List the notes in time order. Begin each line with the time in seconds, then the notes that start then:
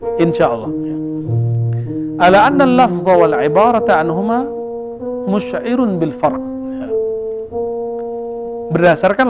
0.01 A#3
0.62 D#3
1.26 A#2
1.85 D#3
2.48 F3
3.12 A3
3.77 A#3
4.99 B3
6.26 C4
6.86 A3
7.51 A#3